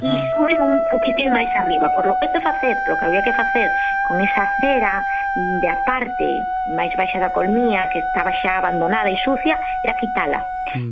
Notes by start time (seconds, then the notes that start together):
0.00 E5
1.22 F#5
2.41 G5
6.01 F#5